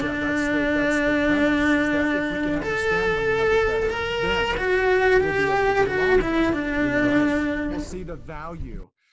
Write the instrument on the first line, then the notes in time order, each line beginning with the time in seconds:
cello
0.00 D4
2.62 A4
3.90 A#4
4.57 F#4
5.20 G4
5.86 F#4
6.21 E4
6.52 D4